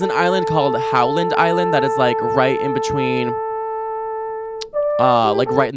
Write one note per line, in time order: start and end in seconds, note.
0.00 4.71 A4
4.73 5.22 D5
5.23 5.45 G4
5.45 5.70 A4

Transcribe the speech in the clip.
an island called Howland Island that is like right in between uh like right in